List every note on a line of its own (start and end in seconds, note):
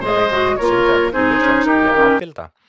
0.00 0.56 G#3
0.00 0.29 G#4
0.00 0.55 C5
0.00 0.55 D#5
0.31 0.58 F#4
0.55 1.13 A#3
0.55 1.12 F4
0.55 1.12 A#4
0.55 1.10 C#5
1.12 1.39 C4
1.12 1.94 D#4
1.12 1.66 G#4
1.12 1.64 C5
1.39 1.65 C#4
1.64 1.92 D#4
1.64 2.20 G4
1.64 2.19 A#4
1.93 2.20 D#3
1.93 2.20 C#4